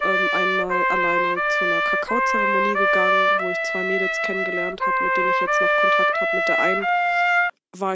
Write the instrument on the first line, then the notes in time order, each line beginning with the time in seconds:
trumpet
0.00 D5
0.69 C5
1.36 D5
2.07 C5
2.74 D5
3.38 E5
4.79 C5
5.46 D5
6.13 E5
6.82 F5